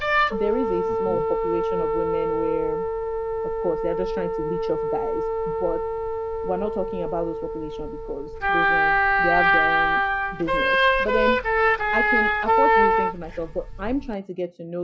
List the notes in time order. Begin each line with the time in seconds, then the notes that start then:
0.00 D5
0.31 A4
8.40 G4
10.46 C5
11.07 B4
11.44 A4
11.79 G#4
12.46 A4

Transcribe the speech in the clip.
There is a small mm-hmm. population of women where, of course, they're just trying to leech off guys, but we're not talking about those population because those ones they have their own business. But then I can afford to do things for myself, but I'm trying to get to know